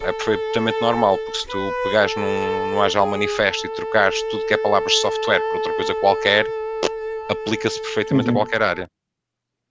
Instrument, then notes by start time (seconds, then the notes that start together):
violin
0.00 A4
1.48 B4
1.97 A4
2.97 G#4
3.43 A4